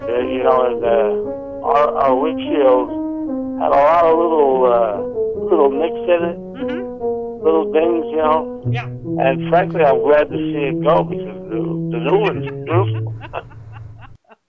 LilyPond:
\new Staff \with { instrumentName = "tuba" } { \time 4/4 \tempo 4 = 146 cis'8 c'8 ais4 gis4 cis'4 | ais4 c'4 d'4 dis'4 | c'4 cis'4 ais4 fis4 | b8 a8 gis4 ais4 fis4 |
b4 ais4 gis4 ais4 | b4 b,4 e2 | a4 dis4 e4 fis4 | e2 cis4 a,4 | }